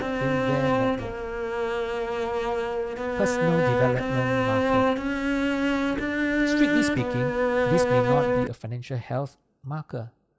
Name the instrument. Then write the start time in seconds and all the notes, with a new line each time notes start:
cello
0.00 C4
0.98 A#3
2.97 B3
3.98 C4
4.96 C#4
5.99 D4
6.97 B3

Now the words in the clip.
in their net worth. Personal development marker. Strictly speaking, this may not be a financial health marker,